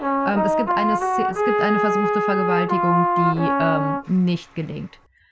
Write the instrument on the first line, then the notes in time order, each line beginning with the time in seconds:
trombone
0.00 C#4
0.35 D#4
0.66 F4
1.01 F#4
1.35 G#4
2.68 F4
3.36 C#4